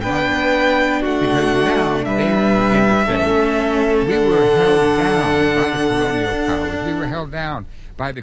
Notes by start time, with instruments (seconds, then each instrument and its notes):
0.00 cello B3, viola D4, violin B4 G5
1.01 cello A3, violin F#4 F#5
2.04 cello G3, violin B4 E5
3.06 cello A3, viola C#4, violin A4
4.06 cello D3, viola D4, violin F#5
6.10 cello D4